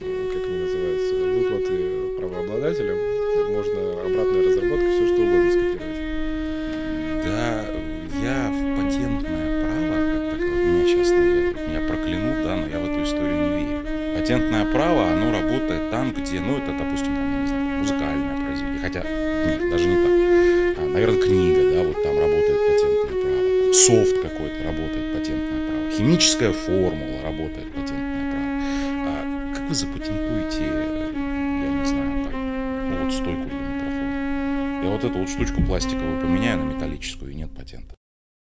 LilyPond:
\new Staff \with { instrumentName = "viola" } { \time 4/4 \tempo 4 = 52 fis'2 gis'4. fis'8 | f'4 dis'2 cis'4 | dis'4 f'4 dis'4 d'4 | dis'2 cis'2~ |
cis'8 dis'8 f'4 fis'4 gis'4 | fis'4 dis'2. | cis'2 dis'4 cis'4 | c'4 cis'2 c'4 | }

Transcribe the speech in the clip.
как они называются, выплаты правообладателям. Можно обратная разработка, все что угодно скопировать. Да, я в патентное право, как таковое, меня сейчас, я, меня проклянут, да, но я в эту историю не верю. Патентное право, оно работает там, где, ну, это, допустим, там, я не знаю, там, музыкальное произведение, хотя, нет, даже не так. А, наверное, книга, да, вот там работает патентное право, там, софт какой-то работает патентное право, химическая формула работает патентное право. А как вы запатентуете, я не знаю, там, ну, вот стойку для микрофона? Я вот эту вот штучку пластиковую поменяю на металлическую, и нет патента.